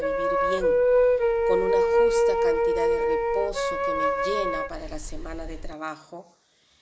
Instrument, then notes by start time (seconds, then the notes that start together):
flute
0.00 C#5
0.60 B4
1.19 A#4
3.53 C#5